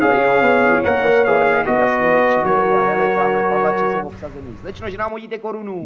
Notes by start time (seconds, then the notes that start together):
0.00 C#4 G#4 C#5 F5
0.41 B3
0.84 A#3 A#4 F#5
1.24 G#4 F5
1.65 B3 F#4 B4 D#5
2.43 F#3 A#4 C#5